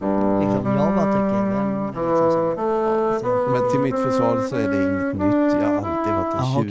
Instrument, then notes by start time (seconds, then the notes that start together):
bassoon
0.01 G2
0.63 G3
1.94 E3
2.55 A3
3.22 B3
3.89 C4
4.50 C#4
5.18 D4
5.82 E4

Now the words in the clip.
Liksom, jag bara trycker vän, liksom så. Ja. Alltså Men till mitt försvar så är det inget nytt. Jag har alltid varit en Ah, okej.